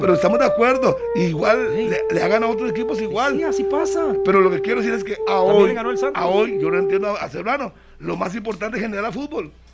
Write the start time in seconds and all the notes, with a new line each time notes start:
0.00 D5
0.67 C5
0.99 A#4
1.32 A4
3.24 G4
5.15 A4
5.82 G4
6.16 F#4
6.46 G4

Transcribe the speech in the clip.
pero estamos de acuerdo. Igual Sí. le, le hagan a otros equipos igual. Sí, así pasa. Pero lo que quiero decir es que a También hoy, ganó el Santos. a hoy, yo no entiendo a Serrano, lo más importante es generar fútbol.